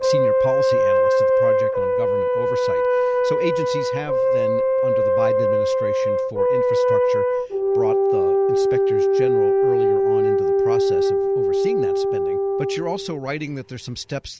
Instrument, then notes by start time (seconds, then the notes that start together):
horn
0.00 C5
1.73 B4
4.06 C5
6.35 B4
7.50 G4